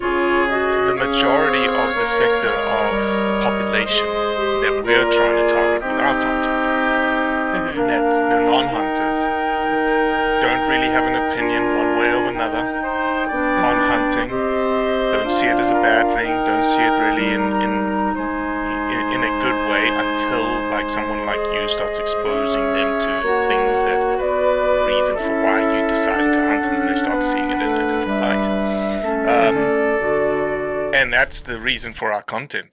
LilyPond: <<
  \new Staff \with { instrumentName = "flute" } { \time 4/4 \tempo 4 = 62 cis''8 dis''8 f''2 dis''4~ | dis''4 d''4 dis''2 | f''4 g''2~ g''8. gis''16~ | gis''8. g''2 dis''4 f''16~ |
f''8. g''4 ais''4 gis''4~ gis''16~ | gis''2 dis''4 e''4 | fis''4 d''4 e''4 fis''4~ | fis''4 e''4. d''4. | }
  \new Staff \with { instrumentName = "oboe" } { \time 4/4 gis'4 cis''2. | c''4 ais'8 gis'8 g'2 | ais'1~ | ais'4~ ais'16 c''8 d''4 c''4~ c''16~ |
c''16 ais'2~ ais'8 c''4~ c''16~ | c''2. cis''4~ | cis''4 b'4 a'2 | b'2 a'2 | }
  \new Staff \with { instrumentName = "clarinet" } { \time 4/4 f'8 fis'8 gis'4 ais'2 | gis'8 g'8 f'4 dis'2 | d'4 dis'2~ dis'8. f'16~ | f'8. dis'4 d'4 g'4 f'16~ |
f'8. dis'2.~ dis'16~ | dis'2 gis'2 | fis'2 e'4 d'4~ | d'2 cis'4 fis'4 | }
  \new Staff \with { instrumentName = "bassoon" } { \time 4/4 cis4 cis'8 c'8 ais8 gis8 g4 | gis4 ais4 c'2 | ais4 dis'4 dis4 dis'8. d'16~ | d'8. dis'4 b4 c'4 d'16~ |
d'8. dis'4 g4 gis4~ gis16~ | gis2. cis'4 | ais4 b4 cis'4 d'8 cis'8 | b8 a8 g4 a4 d4 | }
>>